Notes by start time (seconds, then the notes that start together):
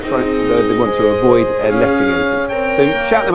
0.00 C4 D#4 G#4 D#5
0.84 G#3 G#4 C5
1.67 C#4 C#5 F5
2.48 C4 A#4 G5
2.92 A#3